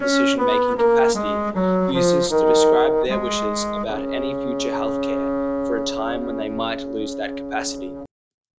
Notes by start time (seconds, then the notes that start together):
0.00 C#4
0.37 B3
0.77 A#3
1.14 G#3
1.54 F#3
1.92 F3
2.29 D#3
3.09 G#3
3.87 C#3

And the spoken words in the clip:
decision making capacity uses to describe their wishes about any future healthcare for a time when they might lose that capacity.